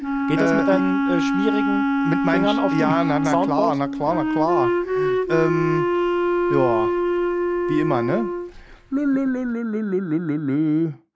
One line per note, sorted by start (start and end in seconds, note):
0.00 4.05 C#4
4.06 4.44 D#4
4.44 4.84 F4
4.84 5.25 F#4
5.26 8.50 F4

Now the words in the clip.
Geht das äh, mit deinen äh, schmierigen mit meinen Fingern auf Ja, na, na klar, na klar, na klar. Ähm, ja, wie immer, ne? Lü,